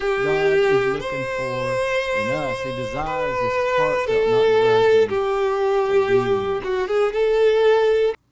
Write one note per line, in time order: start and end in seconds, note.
0.00 1.00 G4
1.00 3.03 C5
3.06 4.06 B4
4.06 5.08 A4
5.08 6.61 G4
6.63 6.87 F#4
6.87 7.12 G#4
7.12 8.14 A4